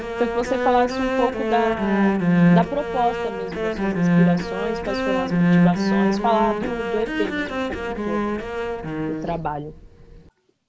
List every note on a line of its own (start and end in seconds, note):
0.00 0.44 A#3
0.45 0.89 B3
0.89 1.33 C4
1.33 1.77 A3
1.77 2.20 G3
2.20 2.63 F3
2.63 3.51 A#3
3.55 3.77 A3
3.77 3.95 G3
3.95 4.39 F3
4.41 4.85 A#3
4.85 5.29 C4
5.29 5.74 F3
5.75 6.18 G3
6.18 6.62 G#3
6.66 7.06 A#3
7.06 7.28 D#4
7.29 7.49 D4
7.49 7.71 C4
7.74 7.96 A#3
7.96 8.39 G#3
8.39 8.83 A#3
8.83 9.27 D#3